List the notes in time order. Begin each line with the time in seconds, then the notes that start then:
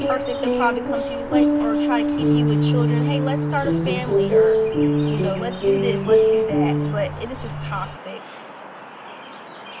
0.00 C#4
0.43 B3
0.85 C#4
1.31 D4
2.18 D3
3.64 E3
3.85 F#3
4.09 G3
4.29 A3
4.74 D3
5.17 F#3
5.62 G3
6.06 A3
6.49 D3